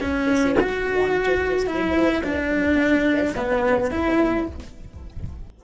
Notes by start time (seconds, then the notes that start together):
0.00 C#4
0.60 F#4
1.67 E4
2.23 D4
3.35 B3
3.91 E4